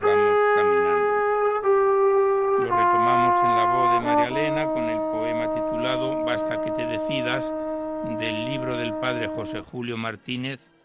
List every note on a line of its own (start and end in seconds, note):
0.02 1.62 G#4
1.62 2.69 G4
2.69 4.03 F4
4.03 4.29 D4
4.29 9.64 D#4